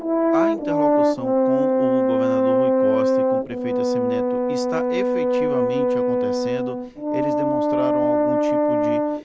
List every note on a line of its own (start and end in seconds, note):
0.00 0.58 E4
0.60 1.16 D4
1.16 3.47 C4
3.49 6.95 B3
6.95 9.23 D4